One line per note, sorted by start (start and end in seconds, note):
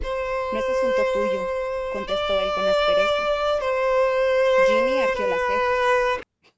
0.02 2.07 C5
2.07 3.61 D5
3.61 5.14 C5
5.14 6.18 B4